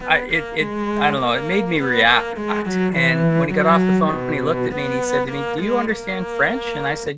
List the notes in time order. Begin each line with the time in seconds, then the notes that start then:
0.00 B3
0.30 A#3
0.58 G#3
1.17 A#3
1.79 B3
2.06 A#3
2.36 G#3
2.65 F#3
2.93 E3
3.49 F#3
4.12 B2
4.71 B3
5.28 A#3
5.59 G#3
5.89 A#3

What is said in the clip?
I it it I don't know. It made me react and when he got off the phone, he looked at me and he said to me, Do you understand French? And I said,